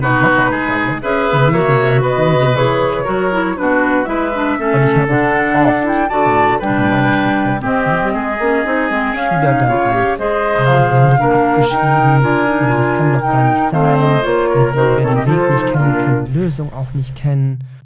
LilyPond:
<<
  \new Staff \with { instrumentName = "flute" } { \time 4/4 \tempo 4 = 118 b'2 e''2 | dis''4 cis''2 b'4 | e''2 fis''4. g''8 | a''4 g''2 dis''4~ |
dis''2 f''2 | dis''4 f''2 g''4 | gis''2 g''4 f''8 dis''8 | cis''4 c''8 cis''16 dis''16 c''4 ais'4 | }
  \new Staff \with { instrumentName = "oboe" } { \time 4/4 fis'4 gis'4 b'4 cis''4 | b'2 ais'4 fis'4 | b'4 a'2. | d''4 b'2 g'4 |
gis'2. cis''4 | c''2 ais'2~ | ais'2. c''4~ | c''8 ais'4 a'16 g'16 a'4 f'4 | }
  \new Staff \with { instrumentName = "clarinet" } { \time 4/4 dis'2 gis'4 fis'4~ | fis'4 gis'4 fis'8 e'8 d'4 | e'8 d'8 cis'4 d'4. e'8 | fis'4 d'2 c'4~ |
c'8 cis'8 dis'8 c'8 cis'8 dis'8 f'8 g'8 | gis'2 d'4 dis'4 | f'8 dis'8 f'4 dis'4 c'4 | f'4 fis'8 c'8 f'8 dis'8 d'4 | }
  \new Staff \with { instrumentName = "bassoon" } { \time 4/4 b4 gis4 cis'8 b8 ais4 | b4 e4 fis4 b,4 | gis4 a4 d4 d'4 | d4 g2 c'4 |
gis8 ais8 c'8 gis8 cis'4 cis4 | gis4 f4 ais4 dis'4 | d'2 dis'4 a4 | ais4 dis4 f4 ais,4 | }
>>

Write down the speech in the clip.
einer Matheaufgabe die Lösung sagen, ohne den Weg zu kennen. Und ich habe es oft erlebt, auch in meiner Schulzeit, dass diese Schüler dann als, ah, sie haben das abgeschrieben oder das kann doch gar nicht sein, wer, die, wer den Weg nicht kennt, kann die Lösung auch nicht kennen.